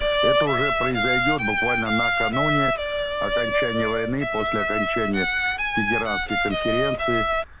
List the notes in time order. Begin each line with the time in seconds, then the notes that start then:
0.00 D5
0.46 E5
0.93 F5
1.38 G5
1.85 F5
2.32 E5
2.77 D5
4.20 E5
5.13 F#5
5.58 G#5
6.05 F#5
6.29 F5
6.50 D#5
6.99 E5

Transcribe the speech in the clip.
Это уже произойдет буквально накануне окончания войны, после окончания Тегеранской конференции,